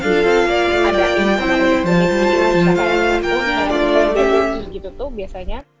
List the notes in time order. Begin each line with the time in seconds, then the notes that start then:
0.00 D4 F4 A4 F5
0.24 C4
0.45 A#3 D5
0.72 A3
0.92 A#3 G5
1.16 G3
1.38 C4 E4 C5
1.83 F3 F4 A5
2.10 G3
2.31 A3
2.54 F3
2.74 A3 F5
3.20 A#3 A#4 G5
3.44 D4
3.68 A3 F4 D5
4.13 C#4 G4 E5